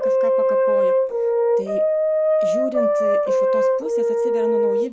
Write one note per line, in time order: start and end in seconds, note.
0.00 1.09 C5
1.10 1.65 A#4
1.66 2.74 D#5
2.74 3.26 D5
3.26 3.80 C5
3.81 4.90 A#4